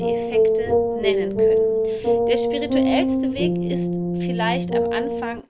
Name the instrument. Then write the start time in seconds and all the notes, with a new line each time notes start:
tuba
0.00 A#3
0.32 A3
0.68 A#3
1.02 G3
1.35 A3
2.03 A#3
2.69 C4
3.39 F3
4.70 A#3